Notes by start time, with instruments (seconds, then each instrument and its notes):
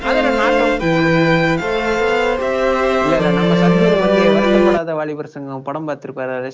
0.00 cello A3, viola C4, violin C5 F5
0.42 viola D4
0.78 cello E3, viola E4, violin B4 G5
1.57 cello A3, viola A4, violin C5 F5
1.99 cello B3
2.37 cello C4, viola G4, violin E5
3.17 cello F3, viola A4, violin D5
3.98 cello G3, viola G4, violin B4
4.42 viola F4